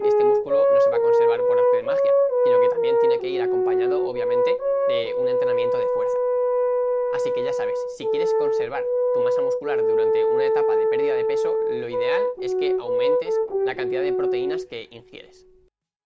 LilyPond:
\new Staff \with { instrumentName = "horn" } { \time 4/4 \tempo 4 = 131 gis'4 cis''4 ais'4 b'4 | cis''4 b'4 ais'4 fis'4~ | fis'4 b'4 cis''4 b'4~ | b'1~ |
b'4. a'4. b'4~ | b'4 a'2.~ | a'2 b'4 fis'4 | b'4 a'8 g'8 fis'2 | }